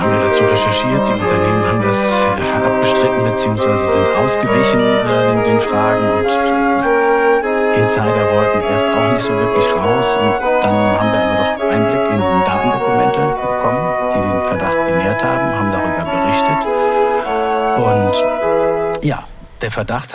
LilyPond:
<<
  \new Staff \with { instrumentName = "flute" } { \time 4/4 \tempo 4 = 101 c''2 d''2 | c''2 dis''2~ | dis''2~ dis''8 f''4 g''8~ | g''8 gis''4 dis''4 e''4 cis''8~ |
cis''8 fis''2 gis''4 e''8~ | e''8 ais''8 gis''8 fis''4 dis''4.~ | dis''8 gis''2~ gis''8 a''4 | gis''4 fis''4. e''4. | }
  \new Staff \with { instrumentName = "violin" } { \time 4/4 g'4 c''2 b'4 | g'2 c''4. cis''8 | d''8 c''8 ais'8 gis'2 ais'8~ | ais'8 gis'4 c''4 cis''4 gis'8~ |
gis'8 cis''4 b'8 cis''8 dis''4 cis''8~ | cis''2~ cis''8 b'4.~ | b'2. cis''4 | gis'4 cis''4 b'2 | }
  \new Staff \with { instrumentName = "trombone" } { \time 4/4 dis'2 gis'4 g'8 f'8 | dis'2 g'4 gis'8 ais'8~ | ais'8 gis'4 dis'4 cis'4.~ | cis'8 dis'4 gis'2 e'8~ |
e'4. dis'2 gis'8~ | gis'8 fis'2.~ fis'8~ | fis'8 e'2.~ e'8~ | e'2 dis'4 gis'4 | }
  \new Staff \with { instrumentName = "bassoon" } { \time 4/4 c'8 ais8 gis8 g8 f4 g4 | c2 c'8 ais8 gis8 g8~ | g8 gis8 ais8 c'4 cis'4 ais8~ | ais8 c'4 gis4 cis'4. |
b8 ais4 b4 c'4 cis'8~ | cis'8 fis8 gis8 ais4 b4 b,8~ | b,8 e4 e'4 dis'8 cis'4 | b4 a4 b4 e4 | }
>>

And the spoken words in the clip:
haben wir dazu recherchiert. Die Unternehmen haben das äh, abgestritten beziehungsweise sind ausgewichen äh, den, den Fragen und äh, Insider wollten erst auch nicht so wirklich raus und dann haben wir aber doch Einblick in Datendokumente bekommen, die den Verdacht genährt haben, haben darüber berichtet und ja, der Verdacht